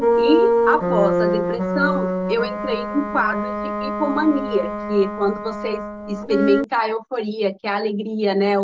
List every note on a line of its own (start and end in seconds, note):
0.00 0.78 A#3
0.79 1.57 F3
1.57 2.35 F#3
2.36 6.26 G#3
6.27 6.64 C#4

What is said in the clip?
E após a depressão, eu entrei em um quadro de hipomania, que é quando vocês experimenta a euforia, que é a alegria, né?